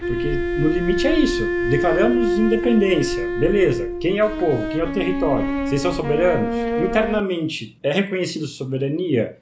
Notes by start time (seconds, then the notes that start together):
0.00 F4
4.20 D#4
4.83 C#4
6.02 A#3